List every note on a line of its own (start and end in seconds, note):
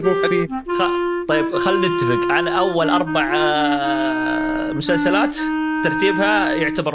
0.00 0.47 G4
0.47 0.60 C4
0.66 1.26 F4
1.26 1.50 E4
1.50 2.77 F4
2.79 3.03 D4
3.03 3.28 D#4
3.28 3.53 F4
3.53 3.79 D4
3.79 4.81 D#4
4.83 5.33 D4
5.33 6.83 D#4